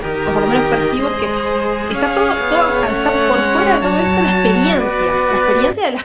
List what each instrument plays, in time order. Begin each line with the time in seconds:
0.00 cello D#3 G4, violin A#4, oboe D#5
0.95 cello G#3 G#4, violin C5
1.90 cello C#4, violin C#5, oboe F5
2.39 cello B3
2.86 cello A3 C#4, oboe F#5
3.35 cello G#3
3.81 cello F#3 F#4, oboe A5
4.77 cello B3, violin B4, oboe D5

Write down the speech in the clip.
o por lo menos percibo, es que está todo, todo, está por fuera de todo esto la experiencia, la experiencia de las